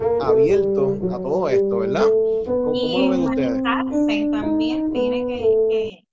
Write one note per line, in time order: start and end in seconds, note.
0.00 0.22 A#3
0.25 0.48 A3
0.48 0.97 G3
1.01 1.48 F#3
1.48 1.97 G3
1.97 2.46 A3
2.46 2.94 B3
2.94 3.91 C4
3.91 4.40 D4
4.42 4.91 D#4
4.94 5.39 B3
5.39 5.89 A3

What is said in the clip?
abierto a todo esto, ¿verdad? ¿Cómo, lo ven ustedes? También tiene que,